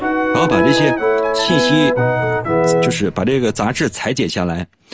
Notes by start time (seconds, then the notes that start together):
0.00 D#4 F#4 B4 F#5
0.50 E4 G#5
0.75 D#4
0.97 A3 E4 C#5 F#5
1.22 G#5
1.37 A5
1.46 B3 B4 G#5
1.95 B2 D#4 F#5
2.20 A4
2.44 E3 B3 G#4 E5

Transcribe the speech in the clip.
然后把这些信息，就是把这个杂志裁剪下来，